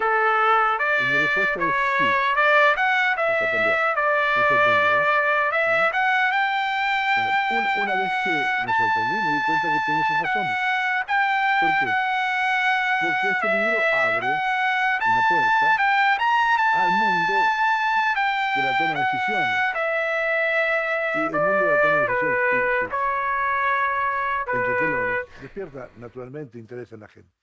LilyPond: \new Staff \with { instrumentName = "trumpet" } { \time 4/4 \tempo 4 = 76 a'4 d''4 cis''4 d''8 fis''8 | e''4 d''2 e''8 fis''8 | g''2 fis''4 a''4~ | a''4 fis''4 g''4 fis''4~ |
fis''4 e''4 fis''4 a''4 | g''8 ais''8 a''2 g''4 | fis''4 e''2 d''4 | b'4 cis''2 b'4 | }